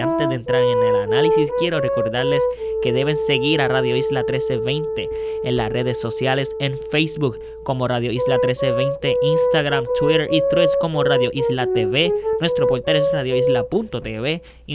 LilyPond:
\new Staff \with { instrumentName = "horn" } { \time 4/4 \tempo 4 = 140 e'4 b'4. a'4 b'8 | cis''4 b'4 a'2~ | a'1~ | a'1~ |
a'2. b'4 | cis''4 b'4. ais'8 b'4 | cis''4. b'4 ais'8 fis'4 | gis'8 a'8 b'4 cis''4 b'4 | }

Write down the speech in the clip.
antes de entrar en el análisis, quiero recordarles que deben seguir a Radio Isla 1320 en las redes sociales, en Facebook como Radio Isla 1320, Instagram, Twitter y Threads como Radio Isla TV. Nuestro portal es radioisla.tv y